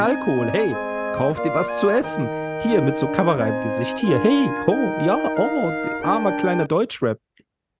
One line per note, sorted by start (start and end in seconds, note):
0.00 0.68 C4
0.00 0.67 D#4
0.00 0.34 D#5
0.00 1.15 G#5
0.36 0.69 D5
0.68 1.35 G#3
0.68 1.34 C4
0.68 1.36 D#5
1.15 1.32 G5
1.34 2.00 A#3
1.34 2.00 F4
1.34 2.03 D5
1.34 1.68 F5
1.68 2.01 G#5
2.00 2.67 D#3
2.00 4.02 D#4
2.00 3.34 A#4
2.00 3.36 G5
2.68 3.01 D#4
3.01 3.34 D4
3.34 4.01 C4
3.34 3.99 C5
3.34 4.70 G#5
3.99 4.64 D4
3.99 4.66 F4
3.99 6.66 A#4
4.64 5.98 D#4
4.64 6.00 D#4
4.64 5.36 G5
5.36 6.02 F5
6.02 6.66 D4
6.02 6.66 G5